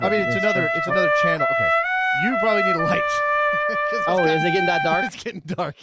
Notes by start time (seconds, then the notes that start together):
0.00 E5
0.89 D5
1.38 E5
1.84 F#5
2.31 E5
2.78 D5
4.16 G5